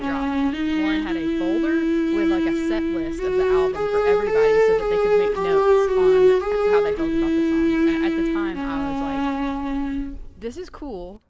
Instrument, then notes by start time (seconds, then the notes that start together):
viola
0.00 C#4
0.53 D#4
1.06 E4
3.18 F#4
3.75 G#4
4.27 A4
4.79 G#4
5.35 G4
5.88 F#4
6.40 G#4
6.97 E4
8.53 C#4